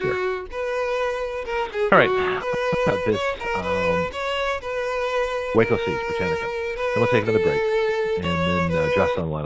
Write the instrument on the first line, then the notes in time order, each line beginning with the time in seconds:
violin
0.00 F#4
0.51 B4
1.45 A#4
1.72 G#4
1.92 F#4
2.40 B4
3.12 C#5
3.39 A#4
3.62 B4
4.12 C#5
4.61 B4
5.58 A#4
6.75 B4
7.25 A4
8.22 C#5
8.69 B4